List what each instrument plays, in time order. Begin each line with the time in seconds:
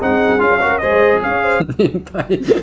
0.00 tuba C4, trombone D#4, horn G#4, trumpet F#5
0.39 tuba C#4, trombone F4, trumpet F5
0.61 trombone F#4, horn A#4
0.78 tuba G#3, trombone G#4, horn C5, trumpet D#5
1.22 tuba C#4, horn C#5, trumpet F5
1.42 horn C5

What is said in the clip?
und weniger Opfer, die nebenbei,